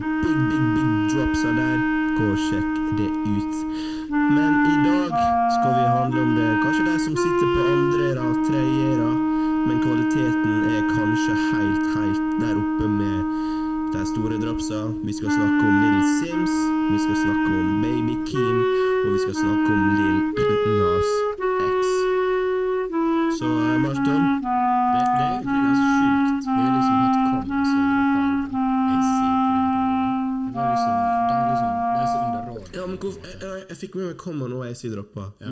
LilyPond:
\new Staff \with { instrumentName = "clarinet" } { \time 4/4 \tempo 4 = 59 dis'1 | d'4 ais4 dis'4 f'4 | dis'1~ | dis'2. d'4 |
dis'2 fis'4 dis'4 | gis'4 fis'4. e'8 dis'8 cis'8 | b4 cis'4 c'4 cis'4 | c'2 ais2 | }